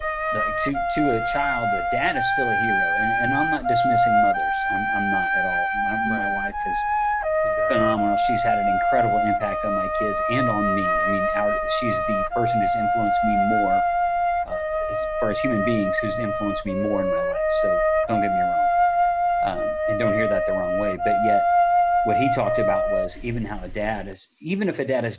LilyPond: \new Staff \with { instrumentName = "flute" } { \time 4/4 \tempo 4 = 83 dis''4 f''2 g''4~ | g''4 f''4 g''2~ | g''4 gis''4 dis''4 f''4~ | f''4 dis''2.~ |
dis''4 f''2. | dis''2. cis''4 | dis''4 f''2 dis''4~ | dis''4 f''2 dis''4 | }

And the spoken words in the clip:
Like to to a child a dad is still a hero. And, and i'm not dismissing mothers. I'm, I'm not at all. My, right. my wife is exactly. phenomenal she's had an incredible impact on my kids and on me i mean our she's the person who's influenced me more uh, as far as human beings who's influenced me more in my life so don't get me wrong um, and don't hear that the wrong way. But yet, what he talked about was even how a dad is, even if a dad is